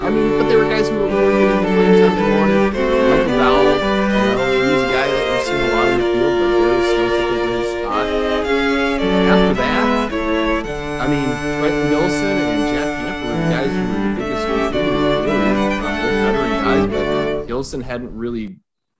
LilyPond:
<<
  \new Staff \with { instrumentName = "violin" } { \time 4/4 \tempo 4 = 110 a'2 b'4 a'4 | b'4 c''4 d''4. dis''8 | f''4~ f''16 dis''8. f''4 d''4~ | d''2~ d''8 dis''4 f''8~ |
f''8 d''4 e''4 cis''4 fis''8~ | fis''1~ | fis''2 e''4 d''4 | e''8 fis''16 g''16 fis''4 e''4 d''4 | }
  \new Staff \with { instrumentName = "violin" } { \time 4/4 fis'2 g'4 a'4~ | a'8 g'8 fis'4 g'4 b'4 | c''2. ais'4~ | ais'2~ ais'8 gis'4.~ |
gis'8 a'4 b'4 a'4.~ | a'1~ | a'2~ a'8 g'8 fis'4 | b'4 a'4. g'8 fis'4 | }
  \new Staff \with { instrumentName = "viola" } { \time 4/4 d'1~ | d'4 c'4 b8 d'8 g'4~ | g'2 f'2~ | f'2~ f'8 dis'4 cis'8~ |
cis'4. b4 e'4 d'8~ | d'1~ | d'2~ d'8 cis'8 d'4~ | d'2 cis'4 a4 | }
  \new Staff \with { instrumentName = "cello" } { \time 4/4 d2 g4 fis4 | g4 a4 b4 g4 | c'4 ais4 a4 ais4~ | ais2~ ais8 c'4 cis'8~ |
cis'8 fis4 gis4 a4 d8~ | d1~ | d8 e8 fis8 g8 a4 d4 | g4 a8 g8 a8 g,8 d4 | }
>>